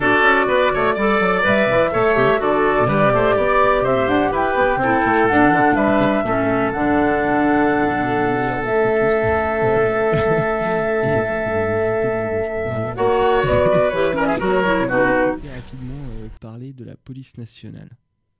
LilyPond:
<<
  \new Staff \with { instrumentName = "flute" } { \time 4/4 \tempo 4 = 125 d''2. e''4~ | e''4 d''2. | e''8 fis''8 g''2 fis''4 | e''2 fis''2~ |
fis''2 e''2~ | e''1~ | e''2. fis''4 | d''4 cis''8 d''16 e''16 cis''4 b'4 | }
  \new Staff \with { instrumentName = "oboe" } { \time 4/4 a'4 b'8 cis''8 d''2 | cis''4 a'4 b'8 c''8 d''4 | c''4 b'4 a'2 | b'4 a'2.~ |
a'1~ | a'1~ | a'2. cis''4~ | cis''8 b'4 ais'16 gis'16 ais'4 fis'4 | }
  \new Staff \with { instrumentName = "clarinet" } { \time 4/4 fis'2 a'4 b'4 | a'8 g'8 fis'4 g'2~ | g'2 e'4 d'4~ | d'4 cis'4 d'2~ |
d'2 cis'2~ | cis'1~ | cis'2. fis'4~ | fis'4 g'8 cis'8 fis'8 e'8 dis'4 | }
  \new Staff \with { instrumentName = "bassoon" } { \time 4/4 d'8 cis'8 b8 a8 g8 fis8 g8 e8 | a4 d4 g8 a8 b4 | c'8 d'8 e'8 b8 c'8 a8 d'8 d8 | g4 a4 d2~ |
d2 a2~ | a1~ | a2. ais4 | b4 e4 fis4 b,4 | }
>>